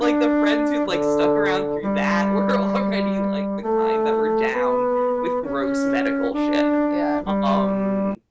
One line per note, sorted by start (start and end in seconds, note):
0.00 0.88 D4
0.88 1.79 D3
1.82 3.62 G3
3.62 4.52 A3
4.52 5.43 B3
5.43 6.32 C#4
6.32 7.23 D4
7.25 8.15 G3